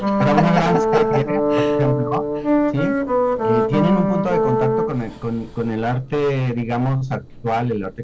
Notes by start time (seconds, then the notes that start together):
0.00 G3
0.63 A3
1.24 D3
2.42 D4
2.75 C#4
3.06 B3
3.37 A3
3.71 G3
4.27 A3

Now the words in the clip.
para una gran serie, por ejemplo, ¿sí? Eh, tienen un punto de contacto con el, con, el arte, digamos, actual, el arte